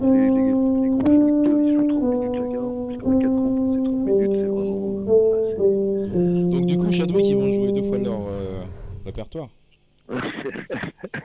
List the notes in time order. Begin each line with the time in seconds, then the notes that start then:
0.00 C4
1.02 D4
2.01 B3
3.04 C4
4.05 G3
5.06 A3
5.57 G3
6.12 F3
7.11 G3